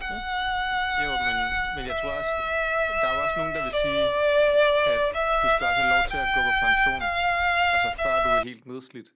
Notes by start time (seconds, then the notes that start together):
0.00 F#5
1.88 E5
3.72 D5
5.13 E5
5.60 F5
6.09 G5
7.00 F5
7.98 E5